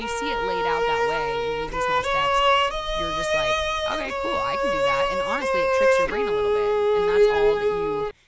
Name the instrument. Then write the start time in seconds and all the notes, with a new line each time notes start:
violin
0.00 A#4
1.72 B4
2.03 C#5
2.70 D#5
4.08 C#5
5.40 C5
6.10 G#4